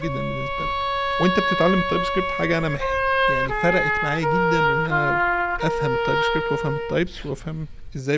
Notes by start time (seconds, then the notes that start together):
0.00 C#5
2.79 C5
3.49 G#4
4.21 A#4
4.89 F4
5.59 A#4